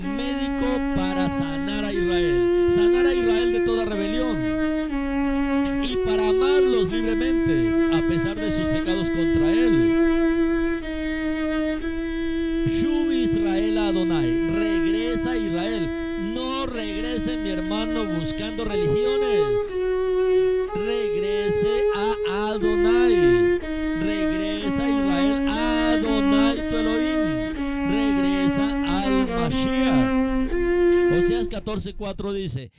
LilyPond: \new Staff \with { instrumentName = "viola" } { \time 4/4 \tempo 4 = 61 cis'2 f'2 | dis'4 cis'4 fis'4 e'4~ | e'8 dis'8 e'2 dis'4 | e'1~ |
e'4 dis'2 gis'4 | fis'4 gis'2 f'4 | dis'4 cis'4 dis'8 cis'8 dis'4 | cis'4. c'16 ais16 c'4 f'4 | }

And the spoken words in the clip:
médico para sanar a Israel, sanar a Israel de toda rebelión. Y para amarlos libremente, a pesar de sus pecados contra Él. Shub Israel Adonai, regresa a Israel. No regrese mi hermano buscando religiones regrese a Adonai. Regresa Israel a Adonai tu Elohim. Regresa al Mashiach. Oseas 14:4 dice,